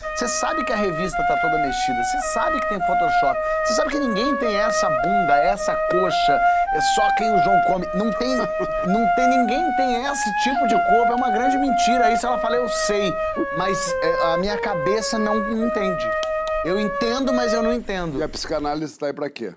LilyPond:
\new Staff \with { instrumentName = "flute" } { \time 4/4 \tempo 4 = 108 dis''2 f''4 fis''4 | dis''4 f''4 dis''4 cis''4 | dis''4 f''4 dis''4 f''4 | g''4 f''4 dis''2 |
f''4 fis''4 gis''4 f''4 | fis''4 f''4 dis''2 | cis''4 c''4 ais'8 c''8 cis''4 | dis''2 cis''4 dis''4 | }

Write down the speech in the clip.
Você sabe que a revista tá toda mexida, você sabe que tem Photoshop, você sabe que ninguém tem essa bunda, essa coxa, é só quem o João come. Não tem, não tem ninguém tem esse tipo de corpo, é uma grande mentira. Isso ela fala, eu sei, mas é, a minha cabeça não entende. Eu entendo, mas eu não entendo. E a psicanálise está aí para quê?